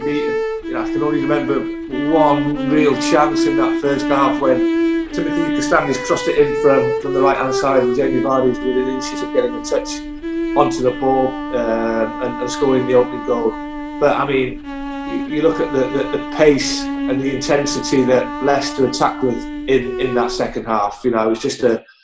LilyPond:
\new Staff \with { instrumentName = "viola" } { \time 4/4 \tempo 4 = 94 a'4 e'2 d'4 | c'8 d'8 e'4 d'4 e'4 | d'4 b'4 a'4 fis'8 g'8 | fis'8 e'8 d'2. |
e'4 d'2.~ | d'2. cis'4 | d'2 cis'4 d'4~ | d'2. fis'4 | }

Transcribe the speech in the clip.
beaten. You know, I can only remember one real chance in that first half when Timothy Castagne crossed it in from from the right hand side, and Jamie Vardy's within inches of getting a touch onto the ball um, and, and scoring the opening goal. But I mean, you look at the, the, the, pace and the intensity that Leicester attacked with in, in that second half. You know, it was just a,